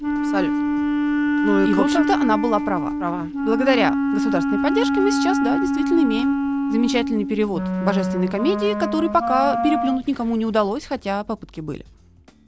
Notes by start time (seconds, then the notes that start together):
0.00 D4
3.30 C#4
7.50 F#3
8.32 G#3
9.16 A#3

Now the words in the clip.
Абсолютно. Ну и, И, в общем-то, она была права. Права. Благодаря государственной поддержке мы сейчас, да, действительно имеем замечательный перевод божественной комедии, который пока переплюнуть никому не удалось, хотя попытки были.